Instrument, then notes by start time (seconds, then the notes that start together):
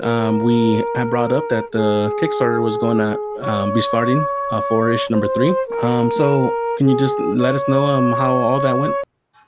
saxophone
0.00 A#4
1.69 G#4
3.39 C#5
5.10 C5
5.66 A#4
6.79 G#4
7.36 C#5